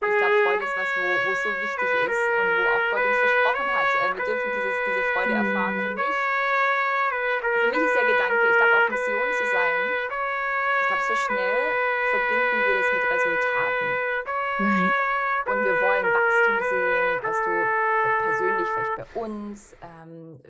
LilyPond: \new Staff \with { instrumentName = "trumpet" } { \time 4/4 \tempo 4 = 101 gis'4 cis''2 b'8 ais'8~ | ais'4 b'4 cis''4 b'4~ | b'2 cis''2 | b'8 ais'8 b'4 ais'4 b'4~ |
b'4 cis''2 b'4~ | b'1 | cis''2 b'4 ais'4 | b'4 a'2. | }